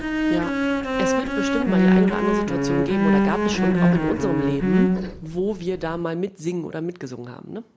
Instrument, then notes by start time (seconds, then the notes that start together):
cello
0.00 D#4
0.43 C#4
0.84 C4
1.26 C#4
1.66 F#3
2.10 G#3
2.47 C#3
2.90 G3
3.31 G#3
3.57 F#3
3.75 F3
3.95 D#3
4.16 C#3
4.61 F#3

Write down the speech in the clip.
Ja, es wird bestimmt mal die eine oder andere Situation geben oder gab es schon auch in unserem Leben, wo wir da mal mitsingen oder mitgesungen haben, ne?